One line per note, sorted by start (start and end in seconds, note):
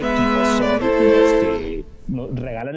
0.00 0.80 G#3
0.00 0.80 B3
0.00 0.79 B4
0.00 0.61 E5
0.61 0.80 D5
0.79 1.60 A3
0.79 1.61 E4
0.79 1.59 A4
0.79 1.60 C5